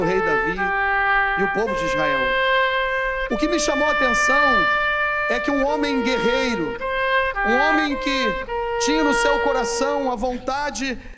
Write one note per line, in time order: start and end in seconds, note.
0.00 0.56 A4
0.56 1.66 G4
1.66 3.30 C5
3.30 5.66 D5
5.67 6.79 A#4
6.80 7.34 C5
7.34 7.89 G4
7.89 8.44 C5
8.47 10.14 A#4